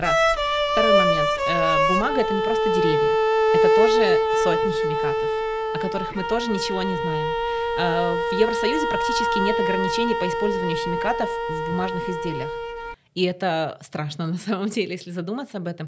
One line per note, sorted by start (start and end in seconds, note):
0.03 0.36 E5
0.36 1.38 D5
1.38 2.03 C#5
2.03 6.12 A4
6.15 12.94 A#4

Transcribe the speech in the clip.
Раз. Второй момент. Э, Бумага это не просто деревья. Это тоже сотни химикатов, о которых мы тоже ничего не знаем. Э, В Евросоюзе практически нет ограничений по использованию химикатов в бумажных изделиях. И это страшно на самом деле, если задуматься об этом.